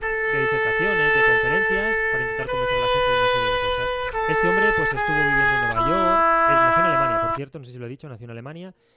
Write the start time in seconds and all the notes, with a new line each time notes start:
0.01 A4
2.47 B4
4.13 A4
4.95 G#4
5.75 E4